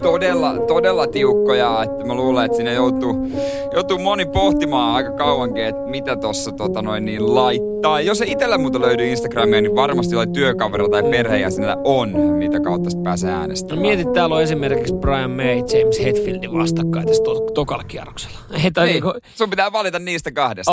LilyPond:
\new Staff \with { instrumentName = "tuba" } { \time 4/4 \tempo 4 = 109 cis'8 c'8 ais4 gis4 cis'4 | c'8 ais8 c'4 cis'2 | d'4 cis'8 b8 cis'2 | fis4 gis2 cis'8 c'8 |
ais4 gis4 f4 fis8 gis8 | ais8 c'16 fis16 cis'4 d'4 f4 | fis4 cis'8 b8 ais8 gis16 ais16 fis4 | b8 a8 gis8 fis8 e4 a4 | }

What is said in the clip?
Todella, todella tiukkoja, että mä luulen, että sinne joutuu, joutuu moni pohtimaan aika kauankin, että mitä tuossa tota noin niin laittaa tai jos ei itsellä muuta löydy Instagramia, niin varmasti jollain työkaverilla tai mm. perheenjäsenellä on, mitä kautta sitten pääsee äänestämään. No mietit, täällä on esimerkiksi Brian May, James Hetfieldin vastakkain tässä to- tokalla kierroksella. niin, niinku, sun pitää valita niistä kahdesta.